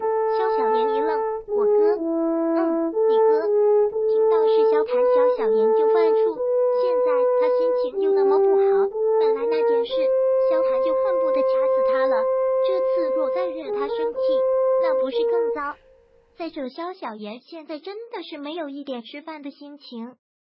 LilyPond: \new Staff \with { instrumentName = "horn" } { \time 4/4 \tempo 4 = 123 a'2. gis'4 | e'2 a'4 gis'4 | a'2 b'4 a'4~ | a'4 b'2.~ |
b'16 g'2 a'4 ais'8.~ | ais'16 c''2.~ c''8.~ | c''1 | gis'8 ais'8 c''2 ais'4 | }